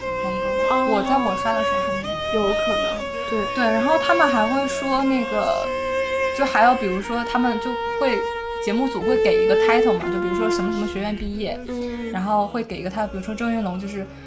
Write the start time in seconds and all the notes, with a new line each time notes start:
0.00 C5
1.04 C#5
2.04 D#5
2.98 C#5
5.00 C5
7.02 A#4
9.00 A4
10.02 F4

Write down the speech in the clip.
广告。哦我在我刷的时候还没有。有可能，对，对，然后他们还会说那个，就还有比如说他们就会 节目组会给一个 title 嘛，就比如说什么什么学院毕业，嗯，然后会给一个他，比如说郑云龙就是